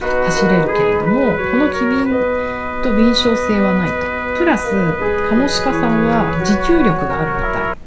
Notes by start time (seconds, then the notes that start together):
0.00 B3 D#4 F#4 B4
0.35 A#3
0.67 G#3 G#4
1.05 B4
1.37 F#3 F#4 C#5
1.73 A#4
2.05 B3 B4 D#5
4.64 A#3
4.99 G#3 G#4
5.35 F#3
5.68 E3 C#5
6.38 F#3 F#4
7.08 A#4
7.42 E4